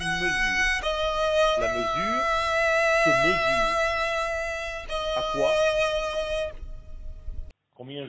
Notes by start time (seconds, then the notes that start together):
0.00 F#5
0.82 D#5
1.61 E5
4.88 D#5